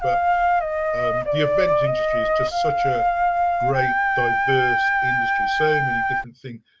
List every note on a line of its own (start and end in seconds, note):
0.00 0.60 F5
0.60 1.23 D#5
1.24 1.86 D5
1.86 2.48 D#5
2.50 3.73 F5
3.73 6.23 G5